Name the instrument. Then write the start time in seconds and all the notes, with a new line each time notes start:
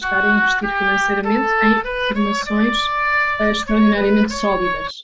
oboe
0.01 F#4
0.62 G4
1.24 A4
1.84 B4
2.14 C#5
2.45 D5
3.66 C#5
3.96 B4
4.29 C#5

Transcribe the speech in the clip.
estar a investir financeiramente em formações uh, extraordinariamente sólidas,